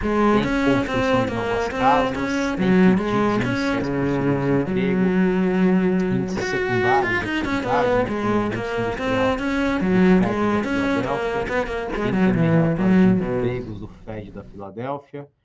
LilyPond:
\new Staff \with { instrumentName = "cello" } { \time 4/4 \tempo 4 = 141 gis4 cis'4 c'4 ais4 | c'4 cis'4 fis4 gis4 | cis'4 cis2 fis4~ | fis2. fis'4~ |
fis'8 f'8 dis'8 cis'8 b4 gis4 | ais4 c'4 cis'4 fis4 | gis4 cis'4 ais4 b8 ais8 | gis8 fis8 e4 fis4 b,4 | }